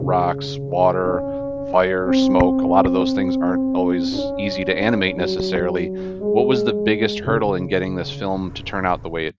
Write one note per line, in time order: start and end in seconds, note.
0.00 1.03 C#3
1.04 2.05 C#4
2.05 4.11 C4
4.14 5.16 C#4
5.16 6.20 F#3
6.20 7.23 G#3
7.26 8.29 C#3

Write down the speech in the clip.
rocks, water, fire, smoke. A lot of those things aren't always easy to animate necessarily. What was the biggest hurdle in getting this film to turn out the way it